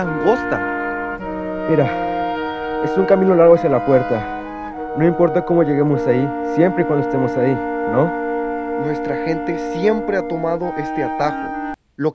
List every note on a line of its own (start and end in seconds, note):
0.00 0.59 A#3
0.00 1.19 D4
0.00 1.18 F4
0.00 1.19 A#4
0.60 1.17 G#3
1.17 1.76 F#3
1.17 5.89 D#4
1.17 3.54 A#4
1.17 1.78 D#5
1.78 2.34 F3
1.78 2.37 F5
2.34 3.51 D#3
2.34 3.54 F#5
3.54 4.72 G#3
3.54 4.71 B4
3.54 4.11 F5
4.11 4.40 F#5
4.43 4.72 G#5
4.71 5.89 D#3
4.71 11.74 A#4
4.71 5.89 F#5
5.89 10.60 A#3
5.89 10.59 D4
5.89 10.60 F5
10.59 11.18 D#4
10.59 11.74 D#4
10.59 11.74 G5
11.18 11.48 C#4
11.50 11.74 D4